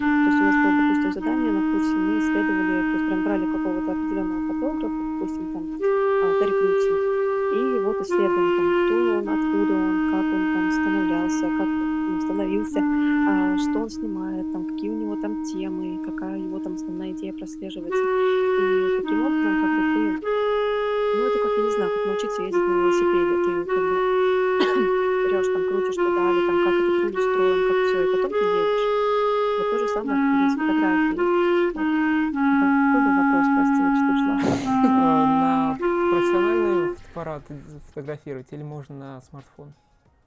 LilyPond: \new Staff \with { instrumentName = "clarinet" } { \time 4/4 \tempo 4 = 52 d'4 dis'2.~ | dis'4 g'2 f'4 | dis'2. d'4 | dis'2.~ dis'8 fis'8~ |
fis'8 dis'4 gis'2 f'8~ | f'8 fis'2 f'4 fis'8~ | fis'8 gis'4. cis'8 dis'8 f'8 dis'8 | cis'2 c'4 f'4 | }